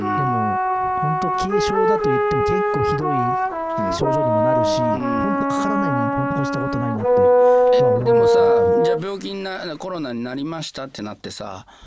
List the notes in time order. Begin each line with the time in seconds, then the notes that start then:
0.00 F#4
1.49 G#4
1.74 A4
2.00 G#4
3.01 F#4
3.50 E4
4.03 D#4
4.99 C#4
7.00 B3
8.00 A#3